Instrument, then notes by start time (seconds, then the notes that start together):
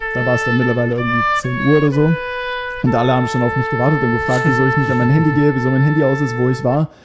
oboe
0.00 A4
0.97 D5
1.43 C#5
1.91 B4
2.85 A4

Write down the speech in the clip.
Da war es dann mittlerweile irgendwie 10 Uhr oder so. Und alle haben schon auf mich gewartet und gefragt, wieso ich nicht an mein Handy gehe, wieso mein Handy aus ist, wo ich war.